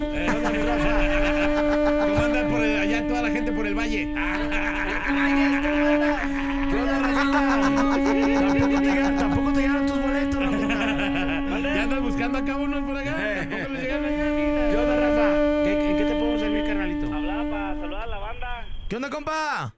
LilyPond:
\new Staff \with { instrumentName = "viola" } { \time 4/4 \tempo 4 = 107 d'1~ | d'1~ | d'4 cis'4 d'4 cis'4~ | cis'1~ |
cis'1~ | cis'1~ | cis'8. d'2.~ d'16~ | d'1 | }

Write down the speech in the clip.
Eh. ¿Qué onda mi Rafa? ¿Cómo anda por el- allá toda la gente por el valle? ¿Qué onda, Rafita? tampoco, te llegaron, tampoco te llegaron tus boletos, Rafita. ¿Ya andas buscando acá unos por acá? ¿Tampoco les llegaron allá? Mira. ¿Qué onda, Rafa? ¿Qué- ¿En qué te podemos servir, carnalito? Hablaba para saludar a la banda. ¿Qué onda, compa?